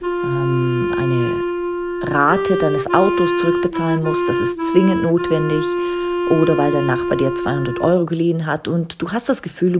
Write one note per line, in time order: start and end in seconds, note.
0.01 2.28 F4
2.28 2.85 G4
2.86 3.70 F4
3.70 3.99 E4
4.01 4.55 F4
4.55 5.12 E4
5.15 7.98 F4